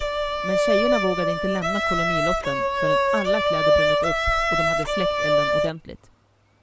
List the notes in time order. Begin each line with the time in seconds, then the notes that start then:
0.00 D5
1.61 E5
2.44 C#5
3.24 D5
4.03 E5
4.86 D5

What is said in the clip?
Men tjejerna vågade inte lämna kolonilotten förrän alla kläder brunnit upp och de hade släckt elden ordentligt.